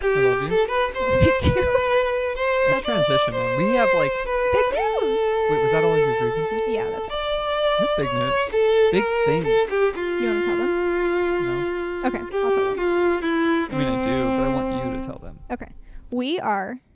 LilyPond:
\new Staff \with { instrumentName = "violin" } { \time 4/4 \tempo 4 = 127 g'4 a'8 b'8 c''4 b'4~ | b'4 c''4 d''4 c''4~ | c''4 b'4 a'2~ | a'2. d''4~ |
d''4 cis''4 a'4 ais'4 | a'8 g'8 f'2.~ | f'2 g'4 f'4 | e'4 c'2. | }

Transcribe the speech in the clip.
I love you. I love you too. Let's That's all. transition, man. We have like, Big news. wait, was that all of your grievances? Yeah, that's it. We have big news, big things. You want to tell them? No, Okay, I'll tell them. I mean I do, but I want you to tell them. Okay. We are